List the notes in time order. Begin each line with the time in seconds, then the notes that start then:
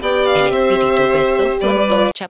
0.00 B3 G4 D5 G5
0.26 F5
0.50 C4 C5 E5
1.60 G3 B4 D5
1.88 F4